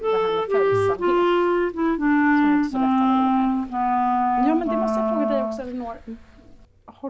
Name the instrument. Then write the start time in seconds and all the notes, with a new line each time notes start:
clarinet
0.00 A4
0.47 G4
0.98 F4
1.73 E4
1.97 D4
2.70 C4
3.69 B3
4.63 A3